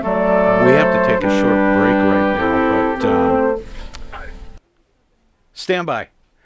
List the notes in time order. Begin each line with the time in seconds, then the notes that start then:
0.00 F#3 A3 A4 D5
0.63 C5
1.19 G3 D4 G4 B4
2.37 C4 E4 A4
2.94 A3 C4 B4
3.28 C5